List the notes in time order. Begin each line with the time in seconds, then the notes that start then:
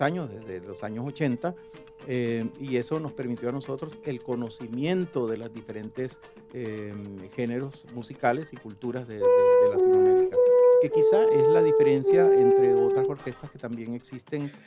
0.00 A4
9.20 B4
9.74 F#4
10.33 B4
10.90 A4
12.03 G4